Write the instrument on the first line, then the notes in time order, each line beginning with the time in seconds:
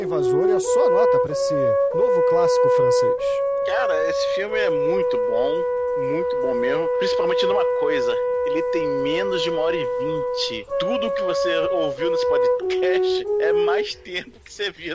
horn
0.00 F#4
0.63 B4
1.28 C#5
1.91 B4
3.17 C#5
4.48 B4
10.67 C#5
11.97 B4
12.60 F#4
13.24 G#4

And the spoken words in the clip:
Invasora e a sua nota para esse novo clássico francês. Cara, esse filme é muito bom, muito bom mesmo, principalmente numa coisa ele tem menos de uma hora e vinte. Tudo que você ouviu nesse podcast é mais tempo que você via